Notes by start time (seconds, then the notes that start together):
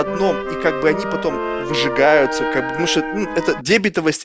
0.00 G3 G4 D5
0.06 B4
0.43 C4 C5 D#5
0.85 G3 A#4
1.26 A3 F4 C5
1.65 A#3 A#4 D5
2.05 D#3 D#4 G5
3.20 G#3 B4 G#5
3.38 A#5
3.50 G#5